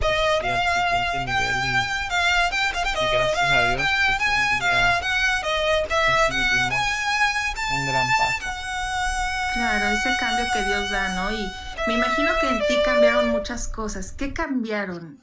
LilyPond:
\new Staff \with { instrumentName = "violin" } { \time 4/4 \tempo 4 = 143 dis''4 f''2 g''4~ | g''4 f''4 g''8 f''16 g''16 dis''4 | f''4 g''4 gis''4 f''4 | fis''4 dis''4 e''4 fis''4 |
gis''2 a''2 | fis''1~ | fis''1 | e''2 d''2 | }